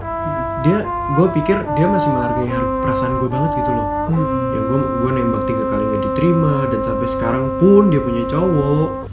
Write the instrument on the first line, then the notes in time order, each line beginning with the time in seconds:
trombone
0.00 E4
0.83 F4
1.23 E4
1.64 D4
2.47 C4
3.29 D4
4.13 C4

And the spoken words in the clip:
Hmm. dia gue pikir dia masih menghargai har- perasaan gue banget gitu loh Hmm. yang gue gue nembak tiga kali nggak diterima dan sampai sekarang pun dia punya cowok